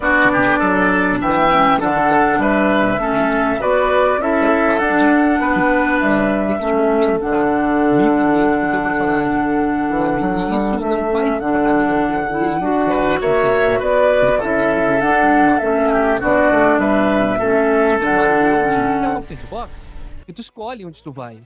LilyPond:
<<
  \new Staff \with { instrumentName = "flute" } { \time 4/4 \tempo 4 = 100 d''2 g''4 fis''4 | e''2 d''4 e''4 | fis''2 e''2 | fis''1~ |
fis''2 e''4 fis''4~ | fis''2 e''4 d''4 | e''4 fis''4 e''4 d''4 | e''2 fis''2 | }
  \new Staff \with { instrumentName = "oboe" } { \time 4/4 fis'8 g'8 a'4 e''4 a'4 | b'4 a'4 b'4 a'4~ | a'4 b'2 a'4~ | a'1~ |
a'1~ | a'4. b'8 cis''4 b'4 | a'2~ a'8 g'8 fis'4 | b'4 a'2. | }
  \new Staff \with { instrumentName = "clarinet" } { \time 4/4 d'2~ d'8 cis'8 d'4~ | d'4 cis'4 fis'4 e'4 | d'2. cis'4 | d'1~ |
d'2~ d'8 cis'8 d'4~ | d'8 e'8 fis'2. | e'4 d'4 cis'4 d'4~ | d'4 cis'4 d'4 cis'4 | }
  \new Staff \with { instrumentName = "bassoon" } { \time 4/4 b4 fis4 e4 d4 | g4 a4 b4 cis'4 | d'4 b4 g4 a4 | d1~ |
d8 e8 fis8 g8 a4 d4~ | d4 d'4 ais4 b4 | cis'4 d'4 a4 b8 a8 | g4 a4 d2 | }
>>